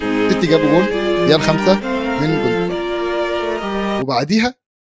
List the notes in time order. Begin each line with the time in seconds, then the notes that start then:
0.00 G#2 C4 D#4 G#4
0.44 G#3 D#4 G#4 C5
0.90 G3 F4 D5
1.16 F3
1.36 G3 D#4 A#4 D#5
1.58 D4 G5
1.79 A3 C4 C5 F5
2.04 A#4
2.25 G3 F4 A4
2.47 F3
2.69 A#3 A#4 D5
3.39 A3
3.58 G3 G4 D#5